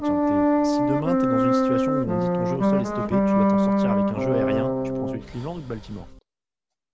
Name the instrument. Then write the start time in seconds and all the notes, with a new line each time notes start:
bassoon
0.00 D4
1.03 C4
2.06 F3
2.59 G3
2.82 G#3
3.09 G3
4.14 C3